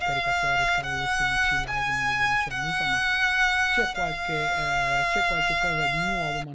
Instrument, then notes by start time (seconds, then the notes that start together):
violin
0.00 F5
0.83 F#5
1.67 G#5
2.50 F#5
3.94 F5